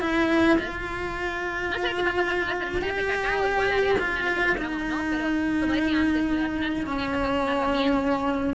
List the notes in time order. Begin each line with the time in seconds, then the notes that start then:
0.00 E4
0.58 F4
2.81 G4
3.99 F4
4.57 D#4
6.86 C#4